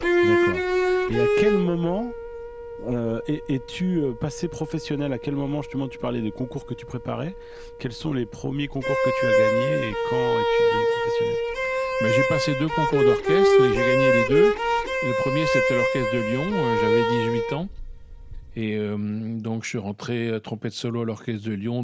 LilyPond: \new Staff \with { instrumentName = "violin" } { \time 4/4 \tempo 4 = 109 f'4 fis'4 gis'4 ais'4~ | ais'1~ | ais'1~ | ais'1 |
c''2 ais'2~ | ais'4 c''2 ais'8 gis'8 | g'4 c''4 gis'8 ais'8 c''4~ | c''2 ais'2 | }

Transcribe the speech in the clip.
D'accord. Et à quel moment euh, es-tu euh, passé professionnel? À quel moment, justement, tu parlais des concours que tu préparais? Quels sont les premiers concours que tu as gagnés et quand es-tu devenu professionnel? Mais j'ai passé deux concours d'orchestre et j'ai gagné les deux. Le premier, c'était l'orchestre de Lyon. Euh, j'avais 18 ans. Et euh, donc, je suis rentré à trompette solo à l'orchestre de Lyon.